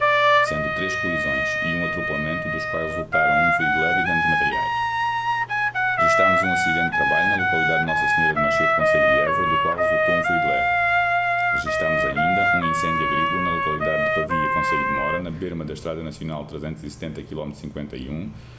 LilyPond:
\new Staff \with { instrumentName = "trumpet" } { \time 4/4 \tempo 4 = 126 d''4 dis''2.~ | dis''2~ dis''8 f''4 fis''8~ | fis''8 gis''4 ais''2 gis''8 | fis''8 e''4 fis''4 gis''4 fis''8~ |
fis''8 gis''4 e''4 dis''4 cis''8~ | cis''8 dis''4 f''2~ f''8~ | f''8 dis''4 f''4 cis''4.~ | cis''4 dis''4 c''2 | }